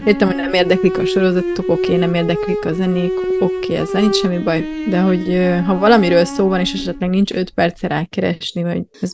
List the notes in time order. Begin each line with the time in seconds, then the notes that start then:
0.00 C#4
0.52 F#4
1.35 F4
1.59 F#4
2.16 G#4
2.71 F#4
3.78 G4
4.30 D#4
5.39 C#4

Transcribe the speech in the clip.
értem, hogy nem érdeklik a sorozatok, oké, nem érdeklik a zenék, oké, ezzel nincs semmi baj, de hogy ha valamiről szó van, és esetleg nincs öt perce rákeresni, vagy ez